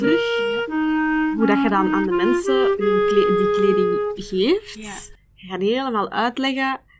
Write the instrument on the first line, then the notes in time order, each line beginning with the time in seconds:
clarinet
0.00 A#4
0.67 D#4
1.36 C#4
1.72 D#4
2.08 F4
2.43 G4
2.77 G#4